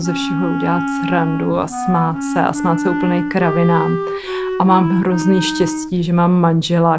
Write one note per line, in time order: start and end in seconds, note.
0.00 1.67 C#4
1.67 2.09 B3
2.09 2.51 C#4
2.51 3.35 D4
3.36 4.21 G4
4.23 4.62 F#4
4.62 5.04 E4
5.05 5.90 D#4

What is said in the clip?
ze všeho udělat srandu a smát se a smát se úplnej kravinám. A mám hrozný štěstí, že mám manžela,